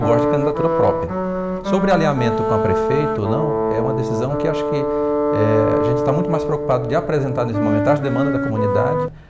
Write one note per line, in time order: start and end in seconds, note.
0.00 0.53 D3
0.53 1.07 E3
1.07 1.61 F#3
1.64 2.15 G3
2.15 3.20 A3
3.20 4.27 A2
4.28 7.49 D3
7.52 7.99 D4
7.99 8.53 C#4
8.54 9.08 B3